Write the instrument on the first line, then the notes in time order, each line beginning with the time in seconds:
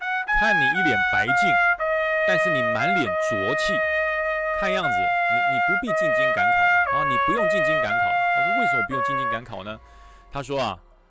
trumpet
0.00 F#5
0.26 G#5
0.74 F#5
1.26 F5
1.78 D#5
2.78 F5
3.05 D#5
4.82 F5
5.86 D#5
6.36 F5
6.86 C#5
7.36 D#5
7.88 F5
8.90 C#5